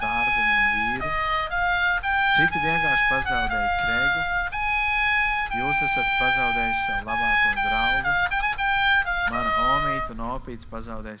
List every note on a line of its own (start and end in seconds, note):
0.00 0.99 G#5
0.99 1.50 D#5
1.50 2.00 F5
2.02 2.51 G5
2.51 3.25 G#5
3.25 3.49 F#5
3.49 4.50 F5
4.51 5.50 G#5
5.50 7.01 G5
7.07 7.56 G#5
7.56 8.03 G5
8.03 8.28 F5
8.31 8.42 G5
8.42 8.54 G#5
8.58 9.05 G5
9.05 9.30 F5
9.32 10.07 D#5